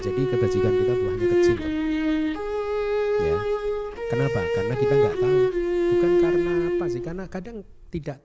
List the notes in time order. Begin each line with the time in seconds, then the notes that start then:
0.00 F#4
1.18 F4
1.58 D#4
2.34 G#4
3.97 A#4
4.73 G#4
5.14 F#4
5.51 F4